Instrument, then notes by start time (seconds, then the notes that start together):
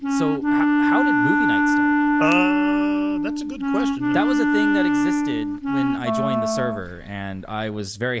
clarinet
0.00 C#4
0.39 D4
3.57 C#4
3.98 D4
5.60 C#4
6.01 A3